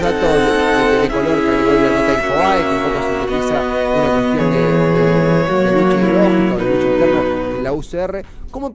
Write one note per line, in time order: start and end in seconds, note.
0.00 1.09 C4
0.00 1.11 D#4
0.00 1.09 A4
0.00 1.09 F#5
1.09 2.18 C#4
1.09 2.20 E4
1.09 2.19 G#4
1.09 3.27 E5
2.19 3.28 A#3
2.19 3.28 C#4
2.19 4.36 F#4
3.28 4.37 B3
3.28 5.47 B3
3.28 4.38 D#5
4.36 5.48 E3
4.36 5.45 G#4
4.36 6.56 C#5
5.47 6.57 F#3
5.47 6.56 A#3
5.47 6.01 F#4
6.01 6.55 E4
6.56 7.66 B2
6.56 7.65 F#3
6.56 7.66 D#4
6.56 7.67 B4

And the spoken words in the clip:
datos de, color que agregó la nota de Infobae, que un poco sintetiza una cuestión de, lucha ideológica o de lucha interna en la UCR, ¿cómo